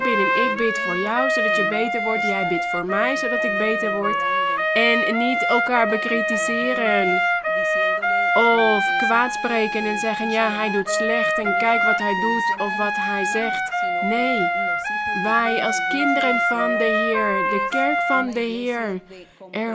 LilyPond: \new Staff \with { instrumentName = "trumpet" } { \time 4/4 \tempo 4 = 105 c''4 cis''4 dis''4 f''4~ | f''4 dis''2 cis''4 | dis''4 f''4 dis''2 | f''4 dis''4 f''4 g''4 |
gis''2. dis''4 | f''4 ais''4 gis''4. fis''8 | f''2 gis''4 fis''4 | f''4 dis''4 c''4 f''4 | }